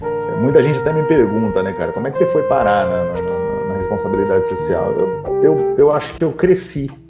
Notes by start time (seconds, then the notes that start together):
0.02 A#4
2.12 C5
3.14 A#4
5.26 G4